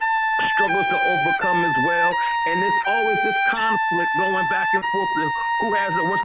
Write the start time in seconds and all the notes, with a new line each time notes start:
0.00 A5
0.68 G5
1.41 A5
2.11 A#5
2.84 G5
3.56 A5
4.81 A#5